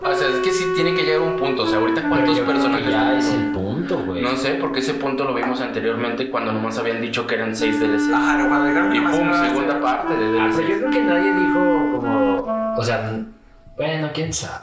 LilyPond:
\new Staff \with { instrumentName = "clarinet" } { \time 4/4 \tempo 4 = 150 fis'1 | e'4 d'4 cis'4 d'4~ | d'4 cis'2.~ | cis'1~ |
cis'2. d'4~ | d'1~ | d'4 e'2 d'4~ | d'2 cis'4 a4 | }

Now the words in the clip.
O sea, es que sí tiene que llegar un punto. O sea, ahorita Pero cuántos yo creo que personajes ya es el punto, güey. No sé, porque ese punto lo vimos anteriormente cuando nomás habían dicho que eran 6 DLC. Ajá, no, cuando dijeron que y nomás pum, segunda ser- parte de Ah, DLC. pero yo creo que nadie dijo como. O sea, bueno, quién sabe.